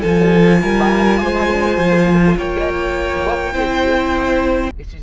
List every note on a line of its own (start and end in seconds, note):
0.00 0.62 F3
0.00 3.53 F4
0.00 0.59 A4
0.00 2.37 G#5
0.61 1.20 G3
0.61 1.19 A#4
1.19 1.77 G#3
1.19 2.37 C5
1.77 2.36 F3
2.37 3.54 A#3
2.37 3.53 C#5
2.37 4.71 G5
3.53 4.71 C4
3.53 4.71 E4
3.53 4.71 C5